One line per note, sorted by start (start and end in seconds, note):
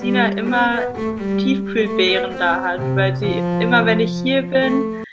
0.00 0.46 G3
0.48 0.71 C4
0.71 0.94 B3
0.97 1.18 A3
1.18 1.84 G3
1.84 2.07 A3
2.08 2.31 B3
2.33 2.78 C4
2.78 3.23 C3
3.23 4.61 F3
4.61 5.04 A3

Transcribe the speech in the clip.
Sina immer Tiefkühlbeeren da hat, weil sie immer, wenn ich hier bin,